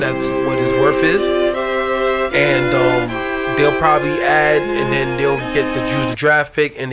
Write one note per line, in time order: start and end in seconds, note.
0.00 0.77 C3
0.00 1.16 E4
0.00 1.52 G4
0.00 1.16 C5
0.77 2.31 C4
1.16 1.54 F4
1.16 1.53 D5
1.52 2.30 G4
1.52 2.29 C5
1.52 2.30 E5
2.30 3.07 D4
2.30 3.07 F4
2.30 3.07 B4
2.30 3.07 F5
3.07 3.82 E4
3.07 3.82 G4
3.07 5.37 C5
3.07 3.83 G5
3.82 5.36 F4
3.82 4.59 F4
3.82 6.13 G#5
4.63 4.99 G#3
4.99 5.38 A#3
5.37 6.14 C4
5.37 6.14 D#4
5.37 6.14 D#5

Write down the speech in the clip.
that's what his worth is, and um they'll probably add and then they'll get the use the draft pick and